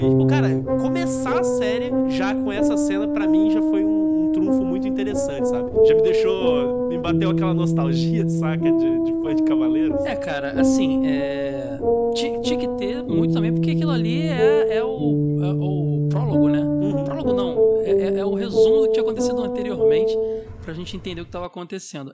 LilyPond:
\new Staff \with { instrumentName = "tuba" } { \time 4/4 \tempo 4 = 94 c4 c'4 b4 c'4 | d'4 dis'2 c'4 | cis'8 b8 a4 b4 e4~ | e4. e'4 dis'4 cis'8~ |
cis'8 c'4 cis'4 ais4 b8~ | b8 e2 a4 d8~ | d4. d'4 cis'8 b8 a8 | g4 a4 b4 a4 | }